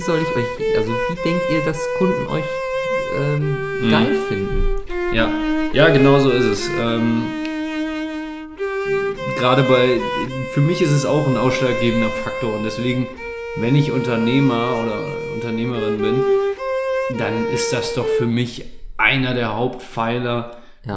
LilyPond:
\new Staff \with { instrumentName = "violin" } { \time 4/4 \tempo 4 = 105 b'4 a'8 b'8 c''4 b'4 | c''2 g'2~ | g'8 f'8 dis'4 gis'4 g'8 f'8 | dis'2. g'4 |
c''4. b'8 c''2~ | c''2. ais'4~ | ais'2.~ ais'8 gis'8 | g'4 c''4 ais'4. a'8 | }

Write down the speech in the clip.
soll ich euch, also wie denkt ihr, dass Kunden euch ähm, Mhm. geil finden? Ja, ja, genau so ist es. Ähm, Gerade bei, für mich ist es auch ein ausschlaggebender Faktor und deswegen, wenn ich Unternehmer oder Unternehmerin bin, dann ist das doch für mich einer der Hauptpfeiler, Ja.